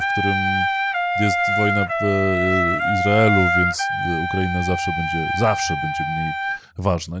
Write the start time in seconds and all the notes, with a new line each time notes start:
0.00 G5
0.93 F5
1.88 E5
2.79 F5
3.78 G5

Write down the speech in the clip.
w którym jest wojna w e, Izraelu, więc Ukraina zawsze będzie, zawsze będzie mniej ważna